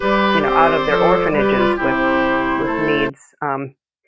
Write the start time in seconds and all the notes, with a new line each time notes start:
0.00 G3 G4 B4 D5
0.43 C4 C5
0.87 F3 A4
1.30 G3 B4
1.36 G4
1.56 F4
1.76 C3 E4 G4 C5
2.66 A3 A4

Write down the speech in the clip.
you know out of their orphanages with with needs um